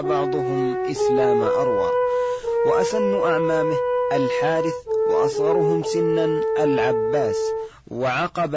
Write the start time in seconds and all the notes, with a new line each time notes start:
0.02 F#4
0.95 G#4
1.42 B4
2.43 A#4
2.89 B4
4.86 A4
5.33 G#4
5.82 A4